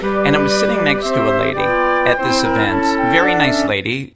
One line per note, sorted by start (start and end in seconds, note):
0.00 1.02 G3
0.00 1.65 G4
0.00 1.04 B4
0.00 1.01 D5
1.01 1.53 C4
1.01 1.52 C5
1.01 1.52 E5
1.52 2.18 B3
1.52 2.17 D5
1.52 2.71 G5
1.65 2.17 F4
2.17 2.66 C4
2.17 3.20 E4
2.17 2.42 C5
2.42 2.67 A#4
2.66 3.18 C#4
2.66 3.69 A4
2.66 2.97 A5
2.97 3.19 G5
3.19 3.71 D4
3.19 3.46 D4
3.19 3.45 F#5
3.45 3.71 C#4
3.45 3.70 E5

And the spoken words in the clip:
And I was sitting next to a lady at this event. Very nice lady.